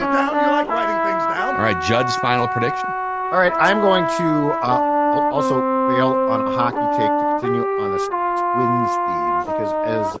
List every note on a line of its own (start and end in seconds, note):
0.00 0.32 C#4
0.32 0.66 D4
0.69 1.36 E4
1.36 3.43 F#4
3.47 4.67 E4
4.69 5.34 D4
5.34 6.72 C4
6.74 7.42 D4
7.42 8.10 G4
8.10 9.45 F4
9.45 10.14 D#4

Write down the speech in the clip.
it down. You like writing things down. All right, Judd's final prediction. All right, I'm going to uh, also bail on a hockey take to continue on this Twins theme because as